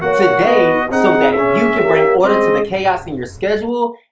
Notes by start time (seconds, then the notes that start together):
0.00 A#3 F#4 C#5 F#5
0.44 B3 B4 D#5
0.89 C4 D#4 G#4 F#5
1.31 C#4 E5
1.78 A#3 G4
2.20 G#3 C4 G#4 D#5